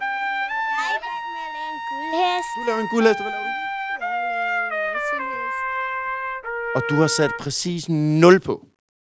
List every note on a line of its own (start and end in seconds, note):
0.00 0.48 G5
0.48 0.98 A5
1.01 2.99 A#5
2.99 3.98 G5
4.00 4.70 F5
4.70 4.94 D#5
4.94 5.19 D5
5.19 6.43 C5
6.43 7.43 A#4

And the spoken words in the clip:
Jeg er i gang med at lave en guldhest. Du laver en guldhest, og hvad laver du? Jeg laver også en hest. Og du har sat præcis 0 på?